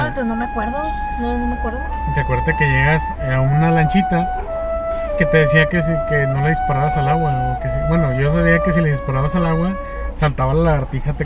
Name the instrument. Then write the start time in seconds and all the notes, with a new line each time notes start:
flute
0.00 G#5
1.88 A5
3.16 E5
3.47 F#5
4.44 E5
5.07 D5
5.71 E5
6.33 F#5
7.58 E5
8.23 D5
8.89 C#5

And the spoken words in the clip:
entonces no me acuerdo. No, no me acuerdo. te acuerdas que llegas a una lanchita que te decía que, si- que no le dispararas al agua. O que si- bueno, yo sabía que si le disparabas al agua, saltaba la lagartija, te